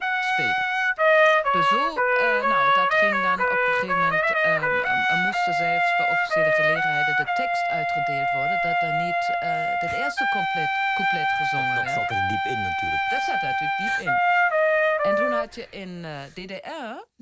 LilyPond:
\new Staff \with { instrumentName = "trumpet" } { \time 4/4 \tempo 4 = 124 fis''2 dis''4 cis''4 | b'4 cis''4 dis''8 cis''8 b'4 | cis''8 dis''16 e''16 dis''8 b'8 fis''4 f''4~ | f''4 dis''4 fis''4 f''4~ |
f''1~ | f''4 g''2.~ | g''8 f''8 g''2.~ | g''4 f''4 dis''4 d''4 | }